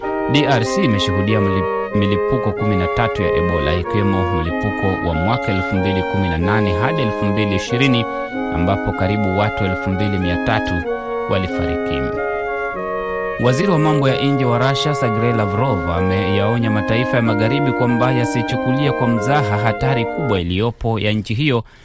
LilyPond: <<
  \new Staff \with { instrumentName = "trumpet" } { \time 4/4 \tempo 4 = 94 dis''1 | f''4 dis''4 cis''4 dis''4 | f''4 g''4 gis''2 | fis''2 f''4. fis''8 |
gis''4 fis''2 f''4 | dis''2 f''2~ | f''4 g''4 gis''4 f''4 | g''2 f''2 | }
  \new Staff \with { instrumentName = "saxophone" } { \time 4/4 ais'4 c''4 cis''4 c''4 | cis''4 c''4 ais'4 gis'4~ | gis'4 ais'4 c''2 | cis''4 gis'2.~ |
gis'4 cis''4 dis''4. cis''8~ | cis''4 c''4 cis''2~ | cis''2 c''4 ais'4~ | ais'4 c''2 ais'8 gis'8 | }
  \new Staff \with { instrumentName = "horn" } { \time 4/4 g'4. gis'8 ais'4 gis'4~ | gis'4. fis'8 f'4 dis'4 | cis'2 dis'2 | cis'4 dis'4 cis'2 |
dis'4 ais'4 gis'2 | ais'4 gis'2.~ | gis'4 ais'4 dis'4 f'4 | dis'2. d'4 | }
  \new Staff \with { instrumentName = "tuba" } { \time 4/4 dis'8 d'8 c'4 g4 gis4 | cis'4 gis4 ais4 c'4 | cis'4 ais4 gis2 | ais4 c'4 cis'2 |
c'4 ais4 c'4 cis'4 | fis4 gis4 cis2 | cis'8 c'8 ais4 c'4 d'4 | dis'8 d'8 c'8 ais8 gis4 ais4 | }
>>